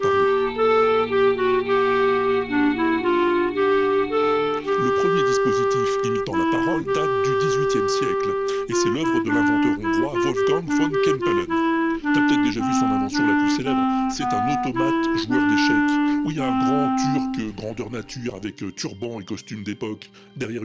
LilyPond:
\new Staff \with { instrumentName = "clarinet" } { \time 4/4 \tempo 4 = 110 g'4 a'4 g'8 fis'8 g'4~ | g'8 d'8 e'8 f'4 g'4 a'8~ | a'8 g'2. e'8~ | e'8 g'2.~ g'8 |
f'8 e'8 d'4 e'8 f'8 g'8 d'8 | g'8 f'8 e'4 d'4 c'4 | d'4 c'4 b4 e'4 | d'2 c'2 | }